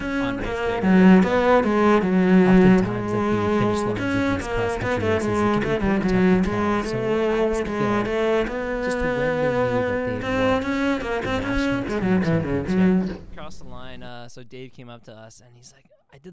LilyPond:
\new Staff \with { instrumentName = "cello" } { \time 4/4 \tempo 4 = 147 cis'4 ais4 fis4 b4 | gis4 fis2 gis4~ | gis4.~ gis16 cis'4 ais4 b16~ | b16 a8 gis4 a8 g8 fis4 gis16~ |
gis8. a2 gis4 a16~ | a8. b2.~ b16~ | b4 c'4 cis'4 ais8 c'8 | cis'4 gis8 fis8 e8 cis8 fis4 | }